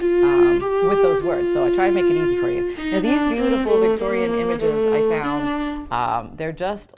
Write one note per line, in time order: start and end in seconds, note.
0.00 0.60 F4
0.60 1.20 G4
1.20 2.75 F4
2.77 3.04 D#4
3.04 3.35 D4
3.37 3.67 C4
3.67 3.98 A3
3.99 4.59 A#3
4.59 5.21 A3
5.23 5.85 D4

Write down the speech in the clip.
um, with those words. So I try to make it easy for you. Now, these beautiful Victorian images I found, um, they're just